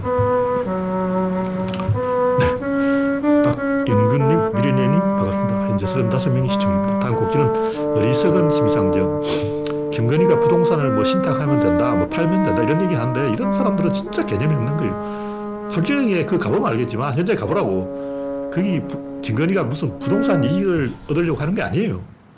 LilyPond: \new Staff \with { instrumentName = "bassoon" } { \time 4/4 \tempo 4 = 93 b4 fis2 b4 | cis'4 d'8 cis'8 b8 a8 g4~ | g4 fis4 g4 a4 | d2.~ d8. ais16~ |
ais8. c'4 d'4 dis'4~ dis'16~ | dis'8. g4 gis2~ gis16~ | gis2. cis4~ | cis2. cis'4 | }